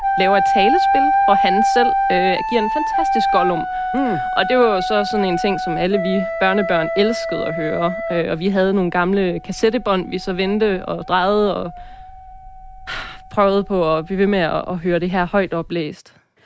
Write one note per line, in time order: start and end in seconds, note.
0.00 2.34 G5
2.34 2.93 A5
2.93 3.50 G5
3.50 5.86 F#5
5.90 8.22 E5
8.22 14.69 F#5